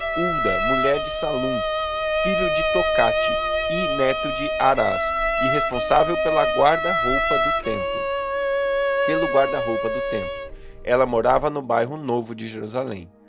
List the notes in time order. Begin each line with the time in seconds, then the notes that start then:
0.00 E5
0.93 D#5
4.76 E5
5.73 D#5
6.67 E5
7.63 C#5